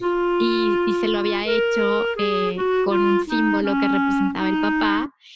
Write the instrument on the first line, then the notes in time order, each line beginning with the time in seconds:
clarinet
0.00 F4
1.45 A#4
2.16 G#4
2.55 F#4
2.88 F4
3.26 D#4
3.61 C#4
4.34 D#4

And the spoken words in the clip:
y, y se lo había hecho eh, con un símbolo que representaba el papá